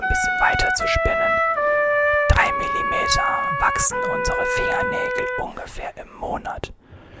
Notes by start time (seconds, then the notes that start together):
0.00 F#5
0.79 E5
1.55 D5
2.34 C#5
3.91 B4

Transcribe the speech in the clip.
ein bisschen weiter zu spinnen, 3 mm wachsen unsere Fingernägel ungefähr im Monat.